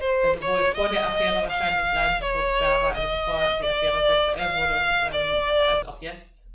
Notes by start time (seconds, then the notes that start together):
0.00 C5
0.41 C#5
0.74 D#5
1.49 F5
2.21 C#5
2.94 D#5
3.62 D5
4.38 F5
5.12 D5